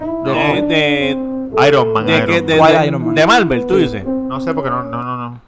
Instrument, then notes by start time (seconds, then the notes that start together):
tuba
0.00 E4
0.52 D4
0.99 C4
1.52 A3
2.02 B3
2.53 E3
3.01 E4
3.50 B3
4.05 C4
4.54 C#4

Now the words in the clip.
De, de, Iron Man. de, Iron que- Man. de, ¿Cuál de- Iron Man? de Marvel, tú dices. No sé porque no, no, no, no.